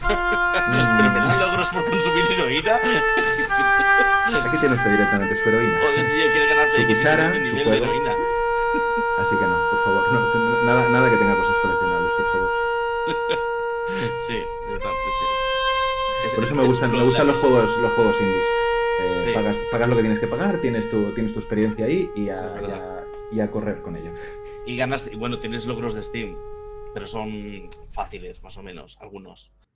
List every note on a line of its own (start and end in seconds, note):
0.02 1.74 F4
1.74 2.60 A#4
2.63 3.48 A4
3.48 4.31 G4
4.31 4.75 F4
4.76 5.19 G4
5.20 7.81 A4
7.85 14.79 A#4
14.79 16.53 C5
16.54 21.75 A#4
21.75 27.83 G#4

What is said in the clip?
Mm, Pero me dan logros por consumir heroína. Aquí tiene usted directamente su heroína. Oh, Dios mío, quiero ganarte Su cuchara, nivel su de heroína. Así que no, por favor, no, nada, nada que tenga cosas coleccionables, por favor. Sí, sí. Es- Por eso es- me es gustan, me gustan los juegos, los juegos indies. Eh, Sí. pagas, pagas lo que tienes que pagar, tienes tu, tienes tu experiencia ahí y es a- y a correr con ello. Y ganas, y bueno, tienes logros de Steam, pero son fáciles, más o menos, algunos.